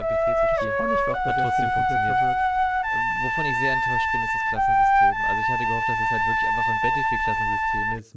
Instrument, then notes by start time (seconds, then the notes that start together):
flute
0.00 E5
0.57 C#5
1.13 F#5
2.83 A5
4.55 G5
5.11 A5